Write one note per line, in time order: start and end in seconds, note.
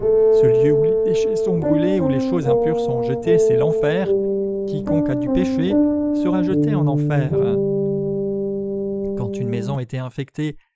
0.00 1.61 A3
1.62 1.99 D4
1.99 2.40 C4
2.44 3.24 A#3
3.24 4.04 A3
4.04 4.85 G3
4.86 5.26 D4
5.26 5.67 C4
5.70 6.49 D4
6.49 7.30 D3
7.30 9.73 G3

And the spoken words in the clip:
Ce lieu où les déchets sont brûlés, où les choses impures sont jetées, c'est l'enfer. Quiconque a du péché sera jeté en enfer. Quand une maison était infectée,